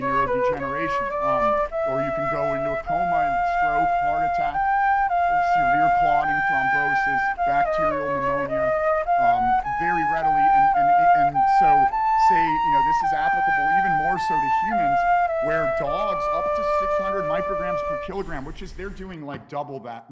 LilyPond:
\new Staff \with { instrumentName = "flute" } { \time 4/4 \tempo 4 = 106 cis''8 b'8 cis''4 d''4 e''4~ | e''4 f''2. | g''4 f''2 g''4~ | g''4 f''8 dis''8 cis''4 dis''4 |
f''8 fis''8 gis''4 g''4 f''4 | g''4 a''4 ais''4 g''4~ | g''4 a''4 f''4 e''4 | d''1 | }